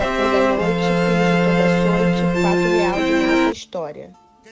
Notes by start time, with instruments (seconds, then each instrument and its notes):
0.00 cello C4, viola G4, violin C5 E5
0.58 cello F3, viola A4, violin F5
2.34 viola F4, violin A5
2.92 cello C4, viola E4, violin G5
3.25 violin A#4